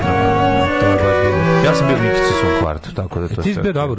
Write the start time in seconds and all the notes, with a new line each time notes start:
0.00 A#3 C#4 C#5 F#5
0.65 B3 D4 D5
0.98 F#4 B4
1.30 E3 G4 C#5
1.64 C#4 D5
1.81 E5
1.96 F#3 F#4 A#4 C#5
2.31 E4